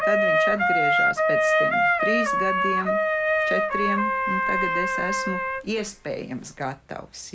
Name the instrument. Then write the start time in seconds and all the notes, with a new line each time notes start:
trumpet
0.00 D#5
0.58 F5
1.16 D#5
1.71 F5
1.99 D#5
2.25 C#5
2.85 D#5
3.69 C#5
3.96 C5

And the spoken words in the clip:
tad viņš atgriežas pēc tiem trīs gadiem, četriem. Nu, tagad es esmu iespējams gatavs.